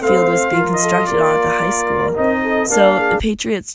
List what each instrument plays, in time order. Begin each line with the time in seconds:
0.00 tuba A3, trombone C4, horn C5, trumpet F5
0.51 tuba F3, trombone F4, horn A#4
0.72 trumpet D#5
0.82 horn A4
1.06 tuba A#3, horn A#4, trumpet D5
2.14 tuba C4, trombone D#4, trumpet D#5
2.42 horn A4
2.67 tuba A#3, trombone D4, horn A#4, trumpet F5
2.97 horn G#4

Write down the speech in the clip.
field was being constructed on at the high school. So the Patriots